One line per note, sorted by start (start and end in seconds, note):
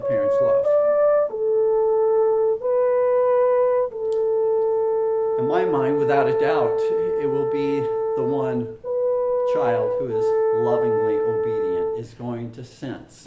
0.00 0.63 C#5
0.63 1.29 D5
1.30 2.60 A4
2.60 3.90 B4
3.91 8.80 A4
8.83 10.09 B4
10.09 12.05 A4